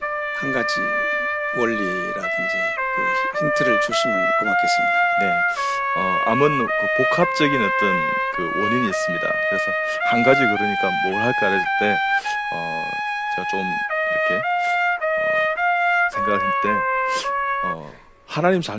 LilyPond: \new Staff \with { instrumentName = "trumpet" } { \time 4/4 \tempo 4 = 108 d''1 | e''4 c''4 d''4 e''4 | f''2 cis''2 | dis''4 c''2 cis''4 |
dis''2 f''4 g''4 | gis''4 g''4 gis''2~ | gis''4 dis''4 f''4 dis''4 | f''4 cis''4 c''4 cis''4 | }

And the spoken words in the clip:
한 가지 원리라든지 그 힌트를 주시면 고맙겠습니다. 네, 어, 암은 그 복합적인 어떤 그 원인이 있습니다. 그래서 한 가지 그러니까 뭘 할까 할 때, 어, 제가 좀 이렇게, 어, 생각을 했는데, 어, 하나님 잘